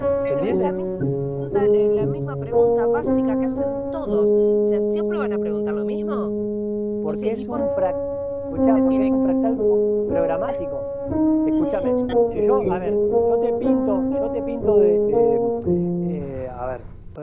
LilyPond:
\new Staff \with { instrumentName = "tuba" } { \time 4/4 \tempo 4 = 119 cis'4 fis4 cis4 gis4 | cis4 ais4 c'4 cis'4 | gis1~ | gis2. cis'4~ |
cis'4 c'2 gis4 | cis'2 dis'4 cis'8 b8 | ais8 gis8 fis8 gis8 ais4 c'4 | cis'4 gis4 ais4 f4 | }